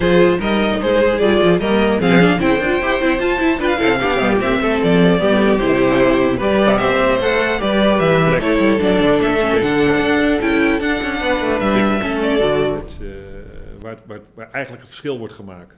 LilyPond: <<
  \new Staff \with { instrumentName = "violin" } { \time 4/4 \tempo 4 = 150 c''4 dis''4 c''4 d''4 | dis''4 f''4 g''2 | a''4 g''16 f''4.~ f''16 e''4 | d''2 c''2 |
d''4 e''4 fis''4 d''4 | e''4 cis''4 d''4 e''4 | fis''2 g''4 fis''4~ | fis''4 e''4. d''4. | }
  \new Staff \with { instrumentName = "violin" } { \time 4/4 gis'4 ais'4 gis'2 | ais'4 gis'4 c''2~ | c''4 b'8 a'8 g'4. a'8~ | a'4 g'2. |
b'4 c''2 b'4~ | b'4 a'2.~ | a'1 | b'2 a'2 | }
  \new Staff \with { instrumentName = "viola" } { \time 4/4 f'4 dis'2 f'4 | ais4 c'8 d'8 e'8 f'8 g'8 e'8 | f'8 e'8 f'8 e'8 d'8 b8 c'4~ | c'4 b4 e'2 |
g'2 a'4 g'4~ | g'4 e'4 d'4. cis'8 | d'2 e'4 d'4~ | d'2 cis'4 fis'4 | }
  \new Staff \with { instrumentName = "cello" } { \time 4/4 f4 g4 gis4 g8 f8 | g4 f4 c'8 d'8 e'8 c'8 | f'8 e'8 d'8 c'8 b8 g8 c'8 a8 | f4 g4 c2 |
g4 c'4 a4 g4 | e4 a8 g8 fis8 d8 a4 | d4 d'4 cis'4 d'8 cis'8 | b8 a8 g4 a4 d4 | }
>>